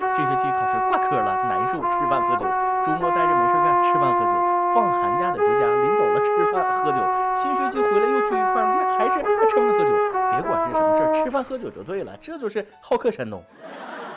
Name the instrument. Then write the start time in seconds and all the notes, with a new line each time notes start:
trombone
0.00 F#4
1.81 F4
2.42 F#4
3.00 F4
5.37 G#4
6.55 F#4
7.74 G#4
8.31 F#4
9.25 G#4
9.38 A4
9.51 G#4
10.13 F#4
10.43 E4
10.70 D#4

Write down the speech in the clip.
这学期考试挂科了，难受，吃饭喝酒。周末待着没事干，吃饭喝酒。放寒假得回家，临走了吃饭喝酒。新学期回来又聚一块了，那还是吃饭喝酒。别管是什么事儿，吃饭喝酒就对了，这就是好客山东。